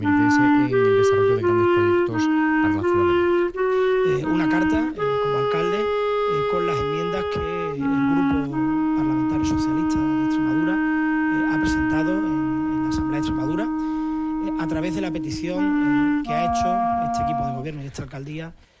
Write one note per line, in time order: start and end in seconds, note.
0.00 0.69 D4
0.69 1.39 G4
1.39 2.09 F4
2.09 2.79 D#4
2.79 3.50 F4
3.54 4.20 F#4
4.20 4.91 D#4
4.96 7.76 G#4
7.76 8.46 C#4
8.48 15.54 D#4
15.54 16.24 D4
16.24 17.65 A#3